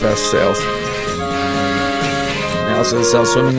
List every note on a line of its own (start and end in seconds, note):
0.00 1.16 G#3
0.00 2.64 G#4
0.00 1.17 C5
0.00 1.16 D#5
1.17 2.33 C#4
1.17 2.34 C#5
1.17 2.36 F5
2.33 2.92 G#3
2.33 2.93 C5
2.33 2.91 D#5
2.65 2.93 F#4
2.91 3.51 A#3
2.91 3.51 F4
2.91 3.51 A#4
2.91 3.50 C#5